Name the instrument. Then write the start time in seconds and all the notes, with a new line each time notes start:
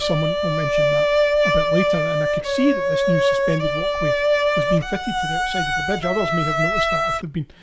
violin
0.00 D5
2.44 C#5
3.59 D5
4.81 F#5
6.01 E5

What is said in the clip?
someone, we'll mention that a bit later, and I could see that this new suspended walkway was being fitted to the outside of the bridge. Others may have noticed that if they've been